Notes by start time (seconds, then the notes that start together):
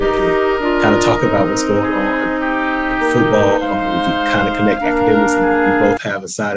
0.00 D#4 G4 A#4 D#5
0.59 D4 F4
1.18 C4 D#4
1.82 G#4
2.40 G4
2.99 A#3
3.60 G#3 C5 F5
4.80 A#3 D4 A#4
5.41 G#4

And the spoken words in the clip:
in and kind of talk about what's going on in football and we could kind of connect academics and we both have a side